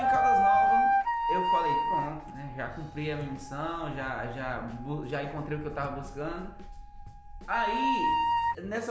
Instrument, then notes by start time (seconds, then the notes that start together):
flute
0.00 G5
1.04 A#5
2.07 G#5
7.50 A#5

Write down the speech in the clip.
em Caldas Novas, eu falei, pronto, né? Já cumpri a minha missão, já, já, já encontrei o que eu tava buscando. Aí, nessa